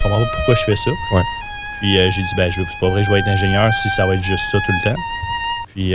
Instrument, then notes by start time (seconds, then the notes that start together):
violin
0.00 D#5
0.70 A#5
1.41 G#5
2.83 G5
4.22 G#5
4.95 A#5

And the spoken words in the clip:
comprends pas pourquoi je fais ça. Ouais. Puis euh, j'ai dit, ben, je c'est pas vrai, que je vais être ingénieur si ça va être juste ça tout le temps. Puis